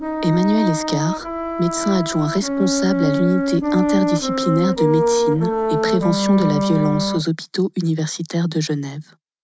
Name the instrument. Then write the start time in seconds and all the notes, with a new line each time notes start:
bassoon
0.00 D#4
1.22 E4
2.41 C#4
3.61 D4
4.21 C4
4.76 A#3
5.39 A3
5.99 G3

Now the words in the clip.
Emmanuel Escar, médecin adjoint responsable à l'unité interdisciplinaire de médecine et prévention de la violence aux hôpitaux universitaires de Genève.